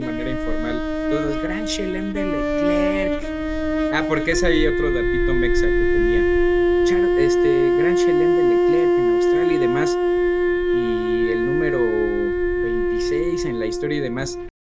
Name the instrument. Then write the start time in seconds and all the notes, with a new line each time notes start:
viola
0.00 D#4
2.14 D4
3.21 D#4
4.29 F4